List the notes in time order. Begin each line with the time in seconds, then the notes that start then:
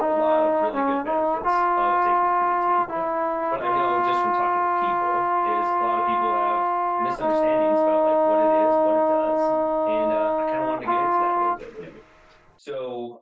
0.00 D#4
0.72 C#4
1.05 D#4
1.44 F4
2.88 E4
3.61 F4
7.19 D#4
10.86 F4